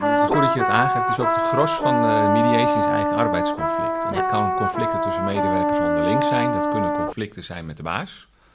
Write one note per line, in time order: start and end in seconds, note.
0.01 0.31 D4
0.32 0.59 E4
0.59 1.18 F#4
1.21 1.80 E4
1.80 3.57 D4
3.57 4.15 E4
4.15 4.74 F#4
4.74 5.34 E4
5.34 7.12 D4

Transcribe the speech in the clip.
goed dat je het aangeeft. Het is ook de gros van uh, mediation is eigenlijk arbeidsconflict. En ja. dat kan conflicten tussen medewerkers onderling zijn. Dat kunnen conflicten zijn met de baas,